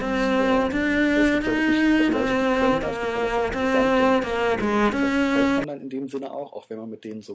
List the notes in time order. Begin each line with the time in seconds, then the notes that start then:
0.00 C4
0.71 D4
1.41 D#4
2.12 C4
2.81 A#3
3.53 C4
4.22 A#3
4.60 G#3
4.92 C#4